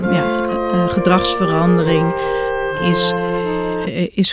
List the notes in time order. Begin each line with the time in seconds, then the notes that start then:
0.00 A3 F4 C5 F5
0.47 D#5
0.91 A#3 D5
1.39 G4 A#4
1.62 G#4
1.84 D#3 G4 C5
2.75 F3 F4 A4
3.42 D#4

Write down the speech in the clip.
ja, gedragsverandering is is